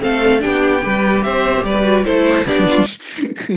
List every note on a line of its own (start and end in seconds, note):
0.00 0.44 A3
0.00 0.39 C4
0.00 0.42 A4
0.00 0.41 F5
0.39 0.85 B3
0.39 0.79 D4
0.39 0.83 G4
0.39 1.22 G5
0.82 1.25 G3
0.82 1.83 G4
0.82 1.24 B4
1.22 1.64 C4
1.22 1.65 C5
1.22 1.63 E5
1.64 2.05 G3
1.64 2.05 B4
1.64 2.04 D5
1.83 2.03 F#4
2.04 2.44 A3
2.04 2.45 E4
2.04 2.45 A4
2.04 2.45 C5
2.44 2.85 B3
2.44 2.86 D4
2.44 2.67 G4
2.44 2.86 D5
2.69 2.86 F4